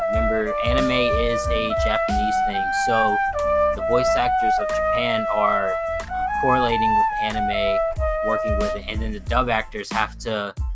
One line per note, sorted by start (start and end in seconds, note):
0.00 0.42 E5
0.45 1.69 D5
1.69 2.09 E5
2.09 2.50 F#5
2.52 3.33 G5
3.33 3.75 D5
3.78 4.18 E5
4.18 4.59 F#5
4.59 4.99 D#5
4.99 6.03 E5
6.08 6.27 F#5
6.27 6.69 G#5
6.69 7.09 A5
7.09 7.30 G#5
7.32 7.52 F#5
7.52 7.94 E5
7.97 8.80 D#5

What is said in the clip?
Remember, anime is a Japanese thing, so the voice actors of Japan are correlating with the anime, working with it, and then the dub actors have to